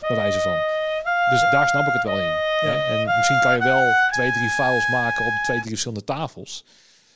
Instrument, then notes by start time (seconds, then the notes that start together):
clarinet
0.02 D#5
1.04 F5
2.06 D#5
3.06 F5
3.59 F#5
4.10 G#5